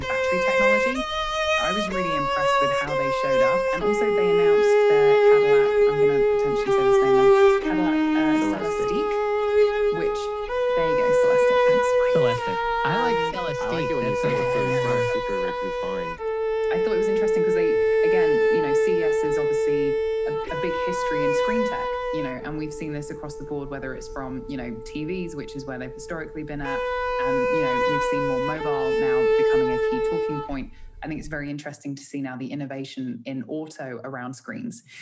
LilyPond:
\new Staff \with { instrumentName = "violin" } { \time 4/4 \tempo 4 = 63 c''4 dis''4 cis''4 c''4 | gis'2. g'4 | dis'4 gis'2 b'4~ | b'4 ais'4 b'2~ |
b'4 a'2.~ | a'4. b'2 a'8~ | a'1 | b'2 a'2 | }